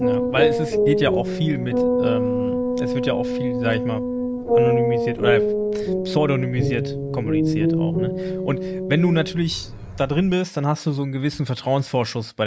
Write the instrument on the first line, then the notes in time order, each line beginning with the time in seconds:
tuba
0.00 B3
0.37 A#3
0.70 G#3
1.05 F#3
1.70 B3
4.47 A#3
5.20 G#3
5.85 F#3
6.57 C#3
7.24 D#3
7.58 E3
7.94 F#3